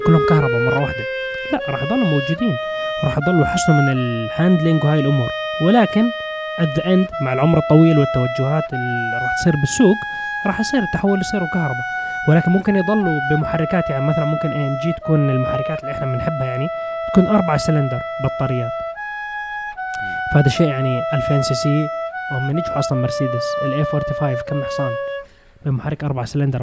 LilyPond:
\new Staff \with { instrumentName = "clarinet" } { \time 4/4 \tempo 4 = 76 gis'8 ais'8 c''4 cis''4 dis''4 | f''4 dis''2.~ | dis''4 e''2 fis''4 | gis''2 fis''2 |
gis''8 fis''8 e''2 dis''4 | e''1 | gis''4 fis''4 e''2 | fis''8 e''8 d''2 cis''4 | }